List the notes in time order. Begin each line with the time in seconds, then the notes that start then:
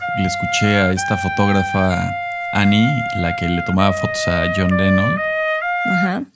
0.00 F5
0.95 G5
1.89 F5
3.78 D#5
4.70 D5
5.16 D#5
5.61 F5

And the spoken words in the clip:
le escuché a esta fotógrafa Annie, la que le tomaba fotos a John Lennon. Ajá.